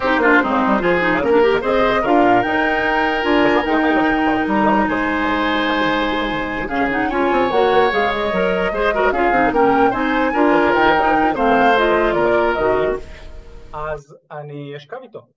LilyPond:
<<
  \new Staff \with { instrumentName = "flute" } { \time 4/4 \tempo 4 = 148 c''2. ais'4 | dis''4 f''4 g''2 | gis''4 g''2 ais''4 | gis''1~ |
gis''8 f''8 fis''8 gis''4 fis''4 f''8 | dis''2~ dis''8 f''4 g''8~ | g''8 gis''2 g''4. | f''4 dis''4 d''4 dis''4 | }
  \new Staff \with { instrumentName = "oboe" } { \time 4/4 g'8 f'8 dis'4 gis'4 ais'4 | c''4 ais'2.~ | ais'1 | c''1~ |
c''8 gis'4 cis''2~ cis''8~ | cis''4. c''8 ais'8 gis'4 ais'8~ | ais'8 c''4 ais'2~ ais'8 | c''2 ais'2 | }
  \new Staff \with { instrumentName = "clarinet" } { \time 4/4 dis'8 d'8 c'4 f'8 dis'8 cis'16 d'16 g'8 | gis'4 f'4 dis'2 | f'4 dis'2.~ | dis'1~ |
dis'8 cis'8 dis'8 f'4 fis'4 gis'8~ | gis'8 ais'4 gis'8 fis'8 f'8 dis'8 cis'8~ | cis'8 dis'4 f'4. dis'4 | c'4 f'2 fis'4 | }
  \new Staff \with { instrumentName = "bassoon" } { \time 4/4 c'8 ais8 gis8 g8 f4 ais4 | c'4 d'4 dis'2 | d'4 dis'2 g4 | gis1~ |
gis8 cis4 cis'8 c'8 ais4 gis8~ | gis8 fis4 gis4 cis'8 c'8 ais8~ | ais8 c'4 d'4 dis'4. | a2 ais4 dis4 | }
>>